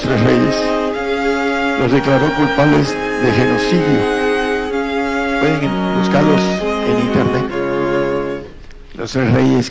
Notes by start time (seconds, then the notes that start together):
0.00 C4 D#4 G#4 D#5
0.93 C#4 F5
1.88 A#3 A#4 G5
2.82 C4 D#4 G#4 G#5
3.78 F#5
4.69 C#4 F5
5.60 F#3 A#4 D#5
6.59 G#3 C4 G#4
7.09 F#4
7.49 C#3 G#3 F4 C#5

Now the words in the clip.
tres reyes, los declaró culpables de genocidio. Pueden buscarlos en internet. Los tres reyes